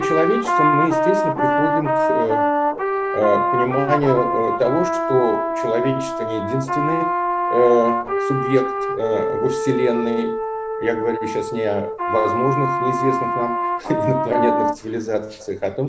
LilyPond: \new Staff \with { instrumentName = "trombone" } { \time 4/4 \tempo 4 = 130 g'4 f'4 dis'4 d'4 | dis'4 d'4 g'4 f'4 | g'8 f'16 e'16 f'4 e'2~ | e'2~ e'8 f'4.~ |
f'4. g'2 a'8~ | a'1~ | a'2 f'2~ | f'2 dis'4 d'4 | }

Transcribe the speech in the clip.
человечества мы, естественно, приходим к э, э пониманию того, что человечество не единственный субъект э, во Вселенной. Я говорю сейчас не о возможных, неизвестных нам инопланетных цивилизациях, а о том,